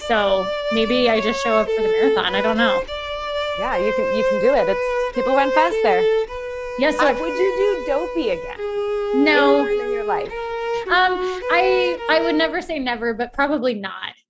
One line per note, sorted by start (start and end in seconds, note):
0.00 1.14 D5
1.14 1.66 C#5
1.66 2.23 A4
2.27 2.55 B4
2.55 2.84 C5
2.87 3.70 D5
3.70 4.55 C5
4.55 5.12 B4
5.13 5.70 C5
5.70 6.27 A4
6.27 8.55 B4
8.55 10.26 G#4
10.29 10.85 A#4
10.85 11.41 F#4
11.41 11.97 B4
11.97 12.54 A#4